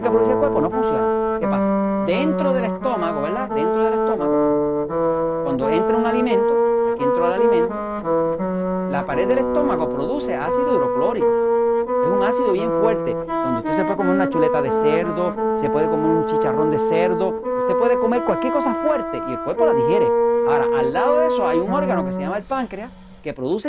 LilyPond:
\new Staff \with { instrumentName = "bassoon" } { \time 4/4 \tempo 4 = 86 a,4 a4 g4 fis4 | gis4 a4 d4 e4 | a4 ais4 b8 ais8 gis8 e8 | fis4 b,2 b4 |
ais4 b4 e4 e'8 dis'8 | cis'8 b8 a8 gis8 a2~ | a4 b4 e'2 | ais2 b4 fis4 | }